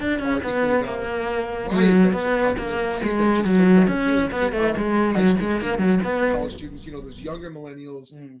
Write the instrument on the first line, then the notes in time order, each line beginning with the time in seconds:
cello
0.00 D4
0.19 C#4
0.43 B3
0.85 A#3
1.70 F#3
2.12 B3
2.58 A#3
3.02 G#3
3.44 F#3
3.87 C#4
4.31 B3
4.52 A3
4.76 G#3
5.14 F#3
5.40 G#3
5.61 A#3
5.78 F#3
6.03 B3